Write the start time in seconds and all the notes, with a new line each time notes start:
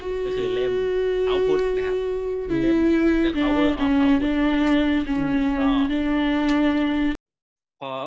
0.00 F#4
2.49 E4
3.34 D4
3.78 C#4
4.20 D4
5.06 C#4
5.89 D4